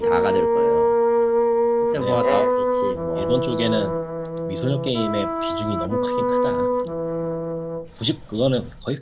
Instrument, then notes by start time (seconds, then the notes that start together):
bassoon
0.00 A#3
1.97 B3
2.94 E3
4.93 E4
5.88 B3
6.84 E3